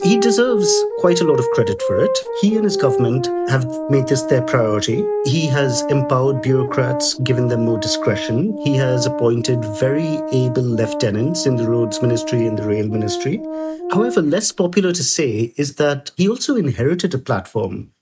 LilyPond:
\new Staff \with { instrumentName = "horn" } { \time 4/4 \tempo 4 = 135 g'4 gis'4 ais'2 | c''4 ais'8 gis'8 g'4 f'4 | dis'2. gis'4 | d'2 dis'8 gis'8 d'4 |
dis'2. d'4~ | d'4 dis'2. | d'4 dis'2.~ | dis'4 f'4 dis'4 f'4 | }